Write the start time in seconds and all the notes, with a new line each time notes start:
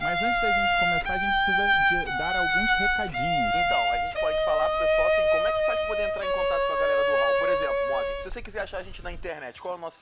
0.00 F5
1.04 G5
2.05 F#5
3.13 F5
4.14 D#5
6.21 C#5